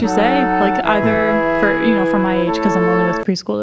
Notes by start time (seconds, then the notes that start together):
0.00 F#3 D#4 A4 F#5
0.81 E3 E4 G#4 E5
1.67 B4
2.44 A3 A4 C#5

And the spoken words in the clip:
you say like either mm. for you know from my age because i'm only with preschool